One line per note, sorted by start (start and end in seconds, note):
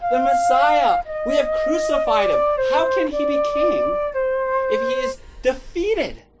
0.00 1.03 F5
1.04 2.06 D#5
2.06 2.57 D5
2.57 3.08 C5
3.11 4.13 D5
4.13 5.17 C5